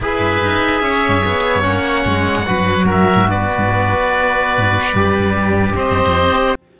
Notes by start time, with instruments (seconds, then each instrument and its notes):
0.00 cello E4, trombone G#4, oboe B4 E5
0.41 cello D#4
0.81 cello C#4, oboe C#5
1.25 cello B3
1.62 cello A#3, trombone C#4, oboe F#5
2.05 cello G#3
2.46 cello F#3, trombone F#4, oboe B4
2.86 oboe A#4 E5
3.27 cello B3, oboe B4 D5
4.91 cello G3, trombone G4
5.74 cello C4, oboe C5 D#5